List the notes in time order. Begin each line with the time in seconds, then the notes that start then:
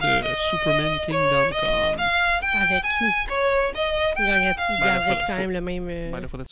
0.00 F5
0.21 D#5
1.11 C#5
1.51 D#5
1.98 F5
2.41 G5
2.83 G#5
3.28 C#5
3.74 D#5
4.15 G5
4.57 F5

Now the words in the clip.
de Superman Kingdom Come. Avec qui? Il garderait, il Ben, garderait quand faut- même le même... euh, Ben là, faudrait que